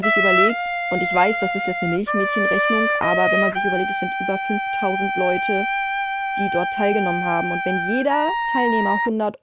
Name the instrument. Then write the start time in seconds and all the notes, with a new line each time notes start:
trumpet
0.02 E5
0.49 F5
2.06 D5
3.01 D#5
3.54 G5
8.08 A#5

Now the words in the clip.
sich überlegt, und ich weiß, das ist jetzt eine Milchmädchenrechnung, aber wenn man sich überlegt, es sind über 5000 Leute, die dort teilgenommen haben. Und wenn jeder Teilnehmer 100